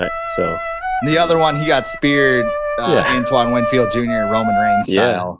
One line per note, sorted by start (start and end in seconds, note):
0.01 0.81 E5
0.81 1.00 F#5
1.00 2.01 E5
2.02 2.82 D5
2.82 3.21 C#5
3.21 4.01 D5
4.06 4.43 E5
4.43 4.83 F5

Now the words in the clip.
I, so The other one, he got speared, uh, Yeah. Antoine Winfield Jr., Roman Reigns style.